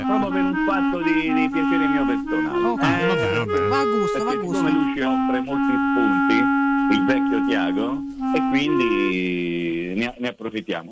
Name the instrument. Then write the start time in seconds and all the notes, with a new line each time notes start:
clarinet
0.00 C4
0.27 C#4
0.51 D#4
0.70 C#4
0.99 D#4
1.24 C4
1.49 C#4
2.23 D#4
2.50 F4
2.73 C#4
2.99 A#4
3.45 G#4
4.47 C#4
4.97 C4
5.45 C#4
8.16 C4
8.63 F4